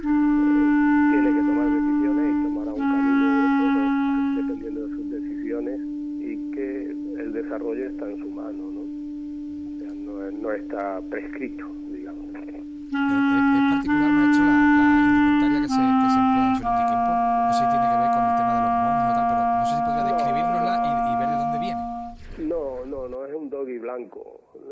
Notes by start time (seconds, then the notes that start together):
0.00 D4
2.76 C#4
4.60 D4
12.91 C#4
13.85 D4
15.68 C4
16.61 A#3